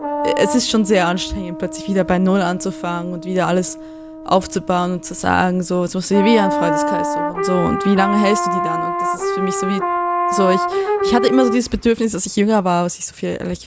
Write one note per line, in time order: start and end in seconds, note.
0.00 0.60 D4
0.60 6.11 D#4
6.11 7.33 D4
7.36 7.96 G4
7.96 9.18 F4
9.20 9.80 G4
9.80 10.71 F4
10.71 10.86 G4
10.86 10.98 G#4
10.98 11.59 G4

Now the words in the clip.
es ist schon sehr anstrengend, plötzlich wieder bei Null anzufangen und wieder alles aufzubauen und zu sagen, so, jetzt musst du dir wieder einen Freundeskreis suchen und so. Und wie lange hältst du die dann? Und das ist für mich so wie, so, ich, ich hatte immer so dieses Bedürfnis, als ich jünger war, als ich so viel, ich